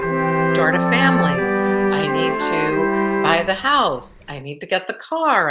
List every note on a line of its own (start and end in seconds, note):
0.00 0.70 E3
0.00 1.35 C4
0.00 0.69 G4
0.00 0.67 C5
0.71 1.39 F3
0.71 1.36 A4
0.71 2.06 D5
1.35 2.04 G3
1.35 2.02 B3
1.35 2.37 G4
2.04 2.72 A3
2.04 2.37 C4
2.04 3.40 C5
2.37 2.70 D4
2.37 2.71 F#4
2.71 3.42 G3
2.71 3.39 E4
2.71 3.38 G4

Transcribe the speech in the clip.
start a family. I need to buy the house. I need to get the car.